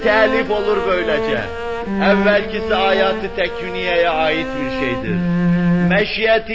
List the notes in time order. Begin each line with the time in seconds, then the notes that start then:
0.00 C4
0.46 A#3
0.91 A3
1.39 A#3
1.85 G3
2.33 A3
3.22 A#3
4.12 C4
5.06 F3